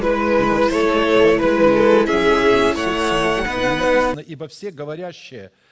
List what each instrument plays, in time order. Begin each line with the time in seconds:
0.00 cello G#3, viola E4, violin B4
0.70 cello A3, violin A4 C#5
1.37 cello G#3, violin B4
1.75 violin A4
2.05 cello C#4, violin G#4 E5
2.74 cello A3, violin C#5 F#5
3.45 cello B3, viola D#4, violin B4